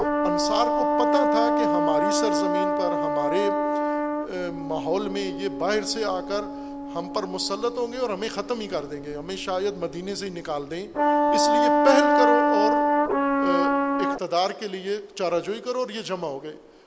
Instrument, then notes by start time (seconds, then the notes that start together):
trombone
0.00 D4
4.28 C#4
10.95 D4
13.11 C#4